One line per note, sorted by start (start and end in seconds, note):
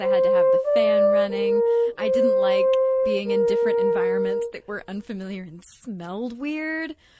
0.00 0.64 C5
0.64 1.29 D5
1.29 1.94 A#4
1.98 3.25 C5
3.25 4.56 A#4